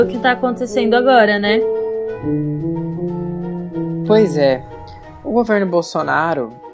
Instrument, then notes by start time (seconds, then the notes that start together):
tuba
0.00 F#3
0.69 G#3
1.45 A3
2.22 D3
2.58 E3
2.96 F3
3.70 E3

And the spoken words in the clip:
o que está acontecendo agora, né? Pois é. O governo Bolsonaro